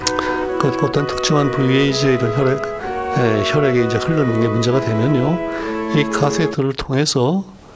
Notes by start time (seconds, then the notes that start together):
0.00 B3 D#4 F#4 B4
0.47 E4 C#5
0.93 F#4 B4 D#5
1.40 A#3
1.88 G#3 G#4 E5
2.79 A#3 F#4 C#5 F#5
3.30 E5
3.73 B3 B4 D#5
4.26 A3
4.68 G#3 E4 E5
5.61 A3 A4 C#5
6.07 G#4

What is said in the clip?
그 어떤 특정한 부위에 이제 이런 혈액, 에, 혈액이 이제 흐르는 게 문제가 되면요, 이 카세터를 통해서